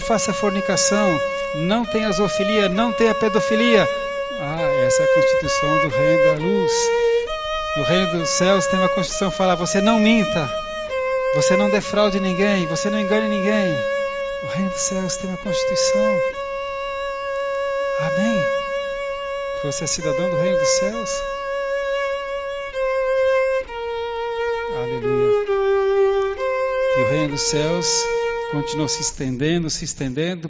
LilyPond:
\new Staff \with { instrumentName = "violin" } { \time 4/4 \tempo 4 = 66 cis''2 dis''4 cis''4~ | cis''4 c''4 cis''8 c''8 ais'4 | dis''4 cis''4 dis''2 | c''4 cis''2.~ |
cis''4 c''4 cis''2~ | cis''2 c''4 cis''4~ | cis''4 c''4 ais'4. gis'8 | g'4 c''4 ais'2 | }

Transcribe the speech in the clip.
faça fornicação, não tenha zoofilia, não tenha pedofilia. Ah, essa é a constituição do reino da luz. No reino dos céus tem uma constituição que fala: Você não minta, você não defraude ninguém, você não engane ninguém. O reino dos céus tem uma constituição. Amém? Você é cidadão do reino dos céus? Aleluia. E o reino dos céus continuou se estendendo, se estendendo,